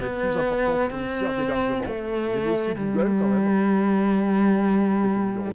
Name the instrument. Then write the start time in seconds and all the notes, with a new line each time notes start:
cello
0.00 B3
0.90 C4
1.85 A3
2.75 G3